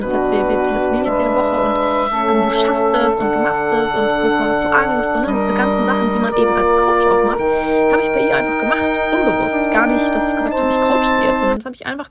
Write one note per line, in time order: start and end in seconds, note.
0.00 1.05 B2
0.00 2.11 D4
0.00 1.07 F#4
0.00 1.04 B4
1.04 2.10 G#3
1.04 2.09 B4
1.04 3.15 E5
2.09 3.15 A3
2.09 3.16 C#4
2.09 5.25 A4
3.17 5.25 D3
3.17 6.36 D4
3.17 5.27 F#5
5.25 6.31 G3
5.25 10.51 A#4
5.25 6.31 D#5
6.31 7.38 A#3
6.31 7.37 F4
6.31 7.36 D5
7.37 8.43 D#3
7.37 11.57 D#4
7.37 10.50 G5
8.43 9.48 D#4
9.50 10.55 D4
10.50 11.57 C4
10.50 11.56 C5
10.50 11.55 A5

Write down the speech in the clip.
das jetzt, wir, wir telefonieren jetzt jede Woche und ähm, du schaffst es und du machst es und wovor hast du Angst und, ne, diese ganzen Sachen, die man eben als Coach auch macht, habe ich bei ihr einfach gemacht, unbewusst. Gar nicht, dass ich gesagt habe, ich coach sie jetzt, sondern das habe ich einfach